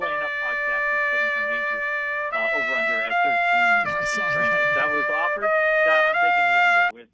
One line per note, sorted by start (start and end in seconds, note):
0.00 2.31 D5
2.31 3.08 E5
3.09 3.85 F5
3.85 5.39 D5
5.41 6.13 D#5
6.13 6.90 F5